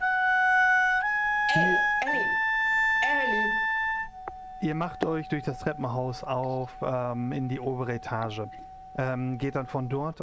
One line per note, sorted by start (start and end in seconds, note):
0.00 1.01 F#5
1.01 2.03 G#5
2.05 4.06 A5
4.06 10.14 F#5